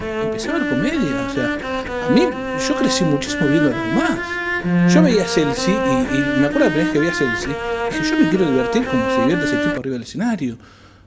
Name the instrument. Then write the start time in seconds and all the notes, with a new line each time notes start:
cello
0.00 A3
0.46 D4
0.93 C#4
1.35 D4
1.62 C4
1.87 B3
2.32 C4
3.26 D4
3.71 E4
4.16 F4
4.63 F3
5.13 A#3
5.56 C4
6.08 D4
6.51 D#4
6.95 F4
7.45 A#3
7.92 D#4
8.34 A#3
8.85 C4
9.30 D4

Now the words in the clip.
empezá a ver comedia. O sea, a mí, yo crecí muchísimo viendo a los demás. Yo veía a Celsi y, y me acuerdo la primera vez que vi a Celsi, dije, yo me quiero divertir como se divierte ese tipo arriba del escenario.